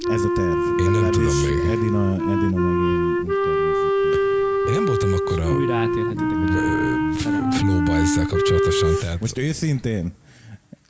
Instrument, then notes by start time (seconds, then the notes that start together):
clarinet
0.00 F4
2.15 E4
2.53 F4
3.26 G4
5.42 F4
6.14 D#4
7.21 D4
7.39 C4
7.57 D4
8.30 G4